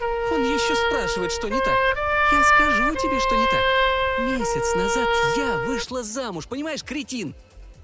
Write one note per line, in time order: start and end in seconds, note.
0.00 1.45 A#4
1.50 1.95 C5
1.95 2.92 D5
2.94 4.39 C5
4.39 5.84 A#4